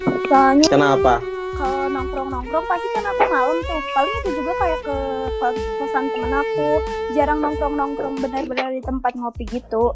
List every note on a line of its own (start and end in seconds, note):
0.00 0.58 F#4
0.62 1.20 G4
1.20 2.41 F#4
2.44 3.04 A#4
3.04 3.63 B4
3.63 4.23 C#5
4.23 4.82 B4
4.82 8.45 A4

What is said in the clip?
Soalnya Kenapa? Kalau nongkrong-nongkrong pasti kan aku malam tuh. Paling itu juga kayak ke ko- kosan temen aku. Jarang nongkrong-nongkrong benar-benar di tempat ngopi gitu.